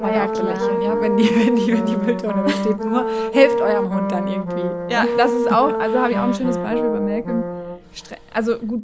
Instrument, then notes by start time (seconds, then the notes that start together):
bassoon
0.00 A3
0.58 A#3
1.69 F#3
2.25 G3
2.77 A3
3.32 A#3
3.89 G3
4.44 F3
5.00 A#3
5.56 A3
6.10 G3
6.42 F3
6.68 D#3
7.23 F3